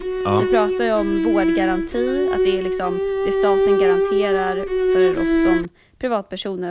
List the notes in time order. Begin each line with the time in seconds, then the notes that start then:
0.00 F#4
0.94 E4
1.91 F#4
2.81 G4
4.67 F#4
5.15 E4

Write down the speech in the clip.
Vi Ja. pratar ju om vårdgaranti, att det är liksom det staten garanterar för oss som privatpersoner